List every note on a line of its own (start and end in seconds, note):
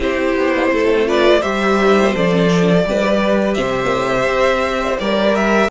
0.00 0.35 C4
0.00 1.06 E4
0.00 0.72 G4
0.00 1.08 C5
0.35 0.70 B3
0.71 1.42 A3
0.71 1.07 A4
1.06 1.41 F4
1.06 1.40 B4
1.06 1.42 D5
1.40 2.14 G3
1.40 2.13 G4
1.40 2.83 C5
1.40 2.13 E5
2.14 2.85 F3
2.14 2.86 A4
2.14 3.54 D5
2.85 3.56 G3
2.85 5.68 G4
2.85 3.57 B4
3.54 4.26 C3
3.54 5.00 C5
3.54 4.96 E5
4.26 4.98 C4
4.99 5.68 G3
4.99 5.68 A#4
4.99 5.35 D5
5.35 5.68 E5